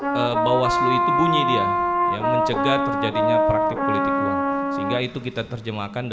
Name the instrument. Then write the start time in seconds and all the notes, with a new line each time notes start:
trombone
0.00 C#4
0.33 D#4
0.63 F4
2.20 D#4
2.54 C#4
3.12 D#4
3.77 C#4